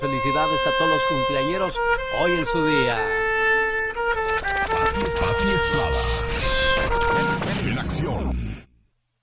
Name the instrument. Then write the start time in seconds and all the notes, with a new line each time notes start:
oboe
0.00 C5
1.74 A#4
1.97 C5
2.45 A#4
2.95 A4
3.95 A#4
4.15 A4
4.42 G4
4.67 A4
4.92 A#4
6.41 C5
6.89 A#4